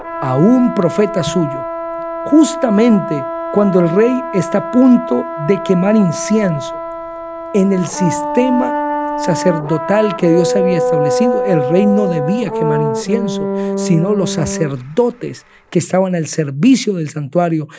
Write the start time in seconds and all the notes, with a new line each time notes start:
0.00 E4
7.93 D4
9.67 E4
10.20 B3
12.48 A3
13.03 G3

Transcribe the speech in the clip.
a un profeta suyo, justamente cuando el rey está a punto de quemar incienso en el sistema sacerdotal que Dios había establecido. El rey no debía quemar incienso, sino los sacerdotes que estaban al servicio del santuario